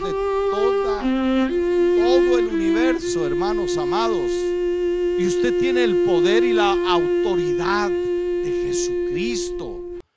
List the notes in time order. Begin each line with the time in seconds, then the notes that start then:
0.00 G4
1.00 C4
1.49 F4
2.50 E4
3.01 F4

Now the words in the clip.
de toda, todo el universo, hermanos amados, y usted tiene el poder y la autoridad de Jesucristo.